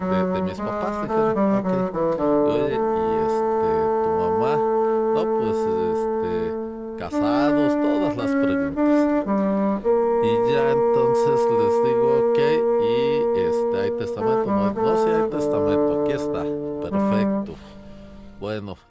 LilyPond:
\new Staff \with { instrumentName = "bassoon" } { \time 4/4 \tempo 4 = 110 fis4 gis4 a8 g8 fis8 e8 | d4 a2.~ | a1~ | a4 d'2 cis'4 |
d'4 g4 ais2~ | ais1~ | ais2 a8 g8 a4 | d2. g4 | }